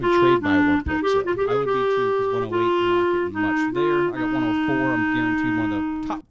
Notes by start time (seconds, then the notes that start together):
0.01 F4
0.40 D4
0.85 D#4
1.02 G4
1.24 F4
1.36 G4
1.46 G#4
1.65 G4
2.49 F4
3.31 D#4
3.72 F4
4.12 D#4